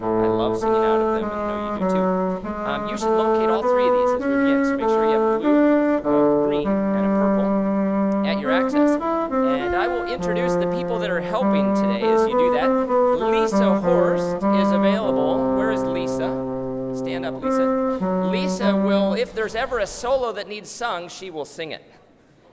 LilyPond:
\new Staff \with { instrumentName = "bassoon" } { \time 4/4 \tempo 4 = 100 a,4 a4 gis4 fis4 | gis4 a4 b4 cis'4 | a4 d'4 d4 g4~ | g2 c'8 d'8 e'8 c'8 |
f'4 f2 g4 | a8 b8 c'8 b8 a8 g8 f4 | g4 c2.~ | c4 c'4 fis4 g4 | }